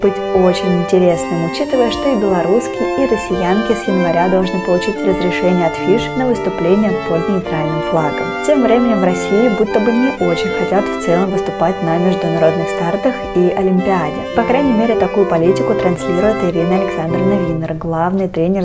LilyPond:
<<
  \new Staff \with { instrumentName = "violin" } { \time 4/4 \tempo 4 = 109 d''2 ais''2~ | ais''4 a''4 g''2 | a''4 f''2~ f''8 e''8~ | e''4. d''4 f''4 e''8~ |
e''8 f''4 g''4 f''4 e''8~ | e''8 d''2.~ d''8~ | d''4 e''8 d''2~ d''8 | c''4 e''4 d''4 c''4 | }
  \new Staff \with { instrumentName = "violin" } { \time 4/4 b'2 c''4 d''4 | c''2 d''4 c''8 ais'8 | a'2.~ a'8 ais'8~ | ais'8 a'8 g'8 f'4 g'4.~ |
g'8 a'4 b'4 a'4 g'8 | a'8 b'2.~ b'8~ | b'4 c''2 b'4 | g'4 c''4 b'4 g'4 | }
  \new Staff \with { instrumentName = "saxophone" } { \time 4/4 g'2. f'4 | g'4 f'2 e'4~ | e'4 d'2.~ | d'8 cis'4 d'2 c'8~ |
c'4. d'4 c'8 d'8 e'8 | fis'8 g'2.~ g'8~ | g'2 a'4 g'8 f'8 | e'4 g'4 f'4 e'4 | }
  \new Staff \with { instrumentName = "tuba" } { \time 4/4 g2 c'4 d'4 | e'4 f'4 ais4 c'4 | cis'4 d'4. d4 g8~ | g8 a4 ais4 b4 c'8~ |
c'8 f4 g4 a8 b8 c'8~ | c'8 g2.~ g8~ | g4 c'4 f4 g4 | c4 c'4 g4 c4 | }
>>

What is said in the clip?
быть очень интересным, учитывая, что и белорусские, и россиянки с января должны получить разрешение от ФИЖ на выступление под нейтральным флагом. Тем временем в России будто бы не очень хотят в целом выступать на международных стартах и Олимпиадах Олимпиаде. По крайней мере, такую политику транслирует Ирина Александровна Виннер, главный тренер